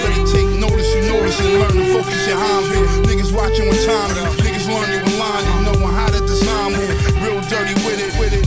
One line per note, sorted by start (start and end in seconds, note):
0.00 0.66 G4
0.68 1.34 A4
1.34 1.67 G4
1.69 2.01 F#4
2.01 3.33 G4
3.33 4.00 A4
4.04 8.09 G4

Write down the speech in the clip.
Better take notice, you notice and learn to focus your hands. Niggas watching with time, niggas learning with in line, you knowing how to design move. Real dirty with it, with it.